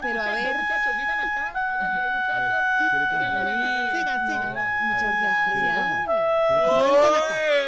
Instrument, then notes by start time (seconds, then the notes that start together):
clarinet
0.00 G#5
1.53 F#5
4.54 G#5
6.06 E5